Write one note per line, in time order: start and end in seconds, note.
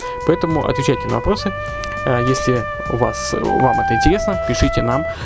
0.00 1.37 B4
1.37 3.44 D5
3.45 4.11 G5
4.11 5.15 E5